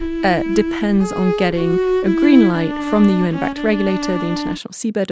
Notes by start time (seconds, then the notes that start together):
0.00 E4
0.99 G#4
1.55 F#4
2.05 E4
2.53 D4
3.31 C#4
3.55 D4